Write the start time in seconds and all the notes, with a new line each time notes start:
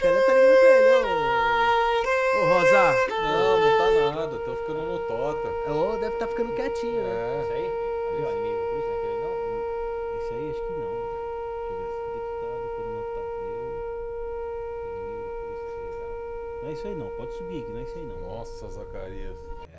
0.00 C5
1.03 A#4
2.04 C5
3.09 A4
4.14 A#4